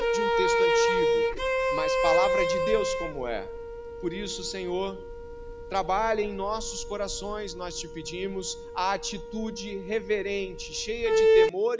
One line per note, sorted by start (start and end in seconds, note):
0.00 1.32 A#4
1.37 3.11 C5
3.11 11.05 A#4
11.05 11.49 A4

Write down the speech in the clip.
de um texto antigo, mas palavra de Deus como é. Por isso, Senhor, trabalhe em nossos corações, nós te pedimos a atitude reverente, cheia de temor